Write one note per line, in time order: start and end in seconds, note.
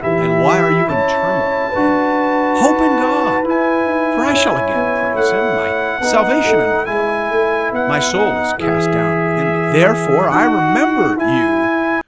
0.00 0.88 E3
0.00 1.71 E4
0.00 0.87 G4
0.00 0.88 E5
0.88 1.74 C#4
0.88 1.69 C#5
0.88 3.45 A5
1.69 2.60 D4
1.69 4.26 B4
1.75 3.44 F#4
2.60 3.42 D#4
3.42 3.84 E4
3.42 6.01 E4
3.42 5.16 G#5
3.84 4.27 D#4
4.29 4.74 C#4
4.29 6.00 C#5
4.74 5.14 B3
5.14 5.99 A3
5.14 6.85 F#5
6.00 6.43 B3
6.00 6.85 D#4
6.00 12.00 B4
6.45 6.87 A3
6.85 7.30 G#3
6.85 8.14 E4
6.85 7.71 G#5
7.30 7.72 A3
7.72 8.57 B3
7.72 8.59 F#5
8.15 8.58 D#4
8.58 10.29 E3
8.58 10.30 G#4
8.58 10.30 E5
10.30 11.16 D#4
10.30 11.17 F#4
10.30 11.16 F#5
11.16 12.01 E4
11.16 12.01 G#5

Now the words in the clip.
And why are you in turmoil within me? Hope in God, for I shall again praise him, my salvation and my God. My soul is cast down within me. Therefore I remember you